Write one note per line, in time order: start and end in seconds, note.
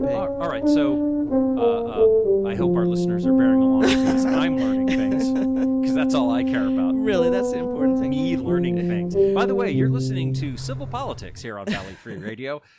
0.00 0.61 C#4
0.61 1.27 D4
1.30 1.59 C4
1.59 1.91 A#3
1.96 2.24 A3
2.24 2.56 G3
2.58 3.23 F3
3.23 7.14 C4
7.14 7.78 B3
7.78 8.44 C4
8.46 9.11 F3
9.13 9.72 G3
9.72 10.37 C3